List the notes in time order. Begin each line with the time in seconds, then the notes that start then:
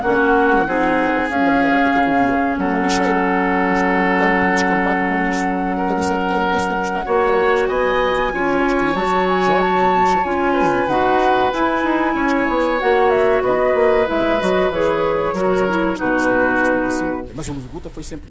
0.00 A#3 C#4 F#4 F#5
0.66 C4 D#4 G#4
1.29 C#4 F5
1.94 C#3
2.57 F#3 A4 F#5
5.77 A#4
7.05 A#3 F#4 C#5
7.68 B3 D#5 G#5
8.32 C#4 F4 C#5
8.94 F#3 F#4 A5
9.28 G#5
9.60 A5
10.23 C#4 F4 G#5
10.53 B4
10.87 D#4 F#4 F#5
11.53 E4 G#5
11.83 D#4
12.14 C#4 C#5
12.49 B3
12.79 A#3 F#4 F#5
13.10 E5
13.41 B3 B4 D#5
13.74 A#3
14.05 G#3 E4 E5
14.39 F#3 F#4 D#5
14.69 E3 G#4 C#5
15.33 F#3 F#4 A#4
15.68 E4
15.95 B2 D#4 F#4 B4